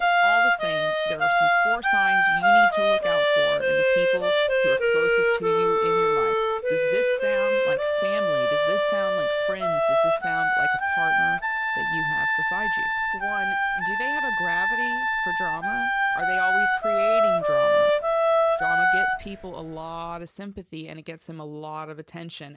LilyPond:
\new Staff \with { instrumentName = "clarinet" } { \time 4/4 \tempo 4 = 100 f''4 dis''4 f''4 g''4 | f''8 dis''8 d''4 c''4 d''8 c''8 | ais'4 a'2 b'4 | c''4 d''2. |
e''4 fis''4 g''4 a''4~ | a''2 g''4 a''4~ | a''2 g''4 fis''4 | e''4 d''4 e''4 fis''4 | }